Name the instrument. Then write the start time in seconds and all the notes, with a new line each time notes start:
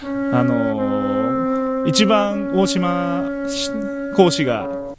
bassoon
0.00 C#4
0.76 C4
2.28 C#4
4.57 C#3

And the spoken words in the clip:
あ、あのー一番大島し講師が